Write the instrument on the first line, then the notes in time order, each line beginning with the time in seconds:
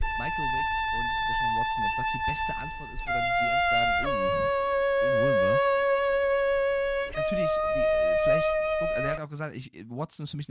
violin
0.01 A5
3.06 F5
4.04 C#5
7.14 D#5